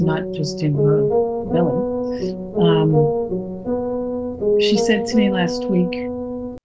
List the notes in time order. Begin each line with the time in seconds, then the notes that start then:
0.00 F#3
0.76 G#3
1.09 A#3
1.49 B3
2.20 F#3
2.53 G#3
2.92 A#3
3.29 F#3
3.65 B3
4.40 G#3
4.75 A#3
5.11 B3